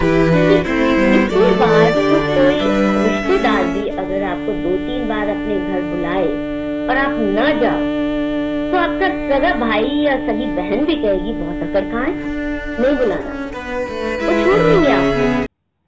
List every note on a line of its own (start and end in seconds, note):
0.00 0.64 E3
0.00 0.32 E4
0.00 0.32 G4
0.00 0.63 B4
0.32 0.64 D4
0.32 0.64 F#4
0.64 0.95 A3
0.64 0.98 C4
0.64 1.28 E4
0.64 1.28 C5
0.95 1.27 G3
0.95 1.30 B3
1.28 1.61 F#3
1.28 1.94 A3
1.28 1.93 A4
1.28 2.57 D5
1.61 1.93 E3
1.94 2.58 D3
1.94 3.22 D4
1.94 2.26 G4
2.27 2.59 F#4
2.58 3.22 G3
2.58 3.23 B4
2.58 3.87 E5
3.22 3.86 A3
3.22 3.87 C#4
3.22 13.52 A4
3.86 12.24 D3
3.86 14.19 D4
3.86 14.19 F#5
12.24 13.21 D4
13.22 13.53 C#4
13.52 13.85 B3
13.52 14.81 B4
13.88 14.18 A3
14.18 14.51 G#3
14.18 14.49 E4
14.18 15.46 E5
14.49 14.83 E3
14.49 14.82 D4
14.82 15.46 C#3
14.82 15.14 C#4
14.82 15.46 G#4
15.14 15.46 B3